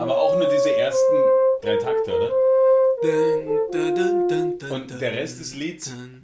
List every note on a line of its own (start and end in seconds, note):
0.00 0.89 C#5
0.89 1.59 C5
1.63 1.84 A#4
1.84 2.07 A4
2.09 2.28 A#4
2.28 2.97 C5
2.97 3.43 A#4
3.46 3.68 A4
3.68 4.61 F4